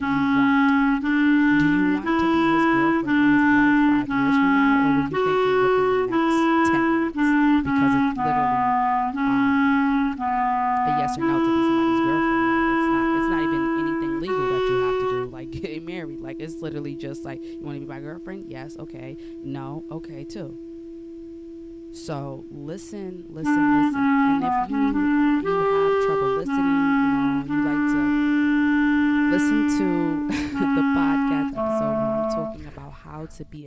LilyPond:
\new Staff \with { instrumentName = "clarinet" } { \time 4/4 \tempo 4 = 59 cis'4 d'4 e'4 d'4 | cis'4 fis'4 e'4 d'8 cis'8 | b4 cis'4 b4 e'4~ | e'2 fis'4 e'4~ |
e'1~ | e'2. d'8 cis'8 | b16 cis'16 d'8 g'4 cis'4 d'4~ | d'2 cis'4 a4 | }